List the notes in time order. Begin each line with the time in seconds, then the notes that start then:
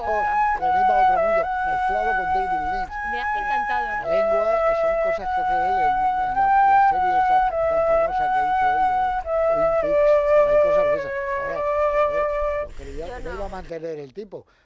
0.00 G#5
0.59 F#5
1.15 E5
1.42 F#5
2.88 G#5
4.03 E5
5.19 F#5
6.35 G5
6.92 F#5
7.50 E5
8.07 F#5
9.24 E5
9.82 D5
10.97 C#5
11.54 D5